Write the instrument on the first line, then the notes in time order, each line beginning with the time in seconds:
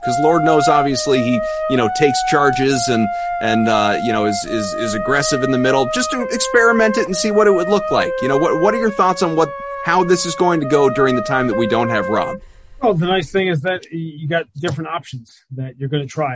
flute
0.00 F5
0.89 D#5
1.76 F#5
2.69 F5
4.45 D#5
6.19 C5
7.09 D#5
7.97 C5
8.86 C#5
10.61 D#5
11.50 C5